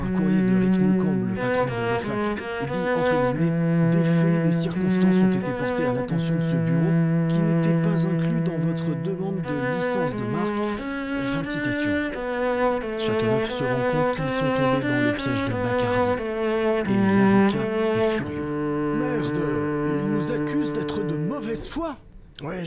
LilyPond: \new Staff \with { instrumentName = "cello" } { \time 4/4 \tempo 4 = 89 fis2 b8 ais8 gis8 ais8 | b4 e2 fis4 | b4 e2.~ | e2 b4 gis4 |
cis'4 d'4 b4 a4 | b4 c'4 d'8 cis'8 b4 | a4 g4 a4 d4~ | d1 | }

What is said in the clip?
un courrier de Rick Newcomb, le patron de l'OFAC. Il dit, entre guillemets, des faits, des circonstances ont été portés à l'attention de ce bureau qui n'étaient pas inclus dans votre demande de licence de marque. Fin de citation. Châteauneuf se rend compte qu'ils sont tombés dans le piège de Bacardi. Et l'avocat est furieux. Merde, il nous accuse d'être de mauvaise foi Ouais,